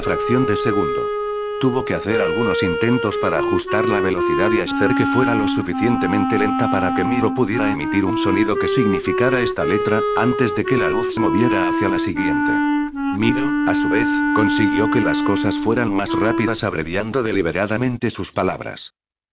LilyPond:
\new Staff \with { instrumentName = "clarinet" } { \time 4/4 \tempo 4 = 116 gis'1 | ais'2 gis'8 f'8 fis'4 | f'4 cis'2 c'4~ | c'2~ c'8 cis'8 dis'8 e'8~ |
e'8 g'4 fis'4 gis'4.~ | gis'8 fis'4 e'2 d'8~ | d'4 cis'8 d'2~ d'8~ | d'2. e'4 | }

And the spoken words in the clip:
fracción de segundo. Tuvo que hacer algunos intentos para ajustar la velocidad y hacer que fuera lo suficientemente lenta para que Miro pudiera emitir un sonido que significara esta letra, antes de que la luz se moviera hacia la siguiente. Miro, a su vez, consiguió que las cosas fueran más rápidas abreviando deliberadamente sus palabras.